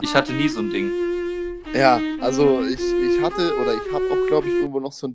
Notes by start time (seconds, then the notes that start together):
0.03 D4
0.27 D#4
0.52 F4
1.65 D#4
2.18 C4
2.78 F4
3.30 G#4
3.85 F#4
4.42 F4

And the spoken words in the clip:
Ich hatte nie so ein Ding. Ja, also ich, ich hatte oder ich habe auch, glaube ich, irgendwo noch so ein